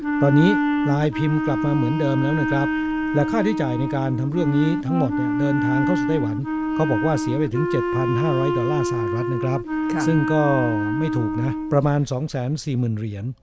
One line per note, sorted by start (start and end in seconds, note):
0.00 1.07 D4
1.10 4.31 D#4
4.31 4.82 D4
4.82 5.07 C4
5.07 6.41 D4
6.41 7.48 D#4
7.51 9.64 F4
9.64 11.78 D#4